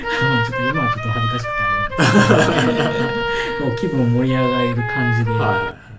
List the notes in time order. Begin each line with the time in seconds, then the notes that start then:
0.02 A#4
0.51 C5
0.73 D5
0.96 D#5
1.42 D5
1.90 C5
2.37 A#4
4.27 C5
4.76 G#4
5.25 A#4